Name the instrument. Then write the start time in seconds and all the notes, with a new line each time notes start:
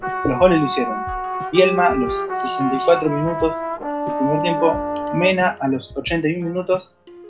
trombone
0.02 F#4
1.54 G4
2.29 F#4
3.04 E4
3.81 D4